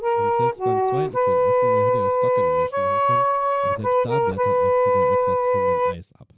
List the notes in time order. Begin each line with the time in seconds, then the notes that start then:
0.00 A#4
0.55 F#4
1.13 B4
2.70 C#5
3.82 B4
4.06 A#4
4.35 B4